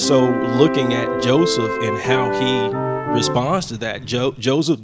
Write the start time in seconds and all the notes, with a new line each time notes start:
0.00 C4 E4 G4
1.03 B3
1.35 A3 C5
1.71 F#4
2.02 G3 D4 G4 B4
2.71 C3 D#4 A4
3.04 D3 D4 F#4
3.22 C4